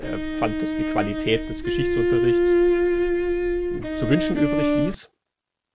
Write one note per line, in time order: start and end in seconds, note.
0.02 1.63 D#4
1.63 3.81 F4
3.83 4.35 D#4
4.35 4.90 D4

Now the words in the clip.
er fand, dass die Qualität des Geschichtsunterrichts hm, zu wünschen übrig ließ.